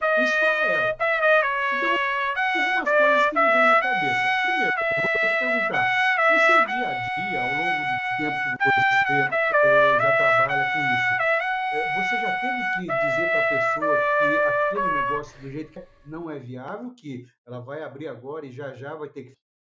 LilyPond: \new Staff \with { instrumentName = "trumpet" } { \time 4/4 \tempo 4 = 126 dis''2 e''8 dis''8 cis''4~ | cis''4 fis''4 d''4 e''4 | fis''2 e''2 | fis''4 e''4 fis''2~ |
fis''2 g''4 fis''8 e''8 | d''4 e''4 fis''4. e''8 | fis''2. e''4~ | e''4 d''2 cis''4 | }